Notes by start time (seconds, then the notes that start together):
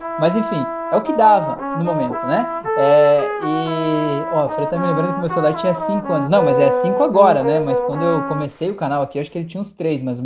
0.00 E4
1.04 D#4
1.59 C#4
1.84 D#4
2.12 E4
2.64 A4
3.17 G#4
3.41 F#4
3.66 E4
4.48 D#4
4.73 C#4
5.29 F#4
5.54 E4
5.78 D#4
6.03 C#4
6.34 B3
7.11 G#3
7.41 A#3
7.65 B3
7.95 C#4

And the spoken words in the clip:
Mas enfim, é o que dava no momento, né? É, e, ó, o Fred tá me lembrando que meu celular tinha 5 anos. Não, mas é 5 agora, né? Mas quando eu comecei o canal aqui, acho que ele tinha uns 3, mais ou